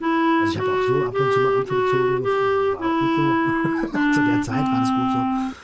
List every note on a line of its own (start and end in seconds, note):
0.01 0.56 E4
0.56 1.11 F#4
1.11 1.66 G4
1.66 2.21 F#4
2.21 2.77 G4
2.78 3.89 E4
3.91 4.46 D4
4.47 5.53 C4